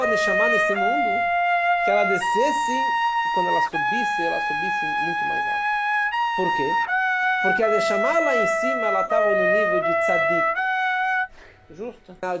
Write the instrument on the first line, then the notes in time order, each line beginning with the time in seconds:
trumpet
0.00 D#5
0.75 F5
2.20 A#5
3.72 G#5
6.12 A#5
6.87 F#5
7.62 E5
9.09 D#5
9.81 E5
10.55 F#5